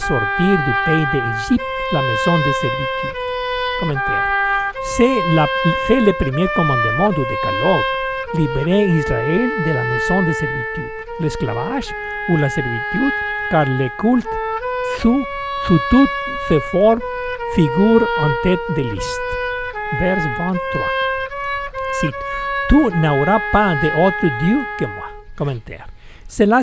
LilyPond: \new Staff \with { instrumentName = "oboe" } { \time 4/4 \tempo 4 = 76 g'2 c''2 | b'4 g'4 c''2 | d''4 c''4. ais'8 a'4~ | a'2 ais'4 gis'4~ |
gis'2 a'8 b'8 cis''4~ | cis''4. b'8 ais'2 | b'4 gis'4 c''4 cis''8 c''8 | cis''4 gis'2. | }